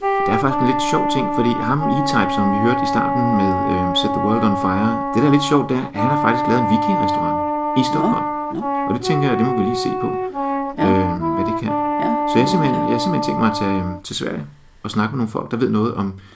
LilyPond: \new Staff \with { instrumentName = "saxophone" } { \time 4/4 \tempo 4 = 137 g'4 d'2. | cis'1~ | cis'1~ | cis'4. d'2~ d'8~ |
d'2.~ d'8 cis'8~ | cis'8 fis'2. cis'8~ | cis'8 d'4 e'4 d'4.~ | d'1 | }